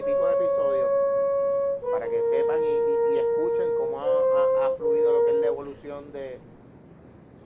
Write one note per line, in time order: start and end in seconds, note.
0.00 1.80 C#5
1.82 2.02 B4
2.02 4.02 A#4
4.02 4.80 C5
4.80 5.60 A#4